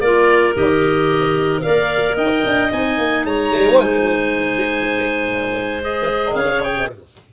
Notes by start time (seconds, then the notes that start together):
0.00 A#3 F4 A#4 D5
0.54 D#3 G4 D#5
1.61 A#3 A#4 D5 F5
2.15 D#4 D#5 G5
2.45 D4
2.70 C4 D#4 G#5
2.98 A#3
3.25 G#3 C#5 A#5
3.54 G3
3.79 G#3 C5 G#5
5.81 G#4 D#5
6.34 C#4 C#5 F5
6.63 G5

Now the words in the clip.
fuck you for making me click this stupid fucking link. Clickbait. Yeah, it was. It was legit clickbait, and I was like, that's all their fucking articles,